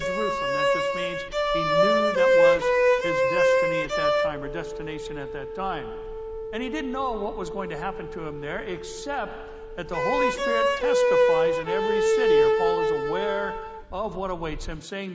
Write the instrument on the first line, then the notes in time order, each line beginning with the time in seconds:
violin
0.00 C#5
1.31 D5
2.14 C5
2.60 B4
3.00 C5
3.89 D5
4.32 A4
9.93 B4
10.37 C#5
10.81 B4
11.63 A4